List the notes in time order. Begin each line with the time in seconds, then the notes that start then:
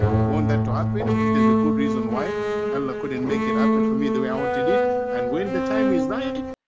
0.00 A2
1.07 A3
2.15 G#3
3.29 A3
4.36 B3
5.45 C4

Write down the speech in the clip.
want that to happen. There's a good reason why Allah couldn't make it happen for me the way I wanted it. And when the time is right,